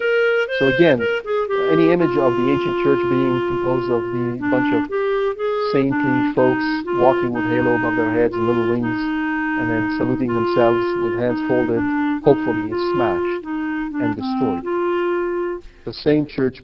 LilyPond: \new Staff \with { instrumentName = "clarinet" } { \time 4/4 \tempo 4 = 123 ais'4 c''4 ais'8 gis'8 g'4 | f'1~ | f'4 d'4 g'4 gis'4 | d'4 dis'4 f'4 dis'4~ |
dis'4 f'4 dis'2~ | dis'4 f'2 dis'4 | d'4 dis'4 f'4. dis'8~ | dis'8 d'8 c'4 f'2 | }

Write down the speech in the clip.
So again, any image of the ancient church being composed of the bunch of saintly folks walking with halo above their heads and little wings and then saluting themselves with hands folded, hopefully is smashed and destroyed. The same church